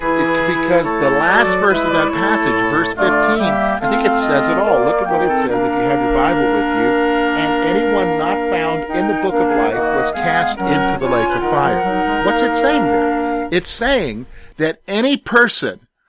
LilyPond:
<<
  \new Staff \with { instrumentName = "flute" } { \time 4/4 \tempo 4 = 142 b'2 cis''4 d''4 | e''8 d''8 cis''2 d''4 | e''4 f''4 dis''4 d''4 | g''4 f''2.~ |
f''1~ | f''4 g''4 f''4 dis''4 | f''4 fis''4 gis''4 fis''4~ | fis''4 f''2. | }
  \new Staff \with { instrumentName = "oboe" } { \time 4/4 gis'2 a'2 | b'4 a'2 f'4 | g'4 f'2. | g'8 a'8 ais'2.~ |
ais'1~ | ais'2~ ais'8 gis'8 fis'4 | gis'4 ais'4 cis''8. b'16 ais'4~ | ais'1 | }
  \new Staff \with { instrumentName = "clarinet" } { \time 4/4 e'2. fis'4 | e'2. a4 | ais4 c'2 ais4~ | ais8 c'8 d'2.~ |
d'1~ | d'4 dis'4 d'4 ais4 | b4 cis'4 f'2 | dis'2 d'2 | }
  \new Staff \with { instrumentName = "bassoon" } { \time 4/4 e2 a4 gis8 fis8 | gis4 a4 a,4 d4 | g4 a2 ais4 | dis4 ais2.~ |
ais1~ | ais4 dis'4 ais4 dis4 | gis4 fis4 cis4 dis8 f8 | fis8 gis8 ais2. | }
>>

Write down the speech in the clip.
It, because the last verse of that passage, verse 15, I think it says it all. Look at what it says if you have your Bible with you. And anyone not found in the book of life was cast into the lake of fire. What's it saying there? It's saying that any person